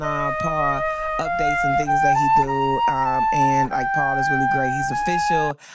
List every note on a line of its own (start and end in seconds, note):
0.01 1.23 D#5
1.23 1.84 F5
1.86 2.13 G5
2.13 2.44 A5
2.47 3.04 A#5
3.04 3.66 A5
3.69 4.90 G5
4.90 5.51 G#5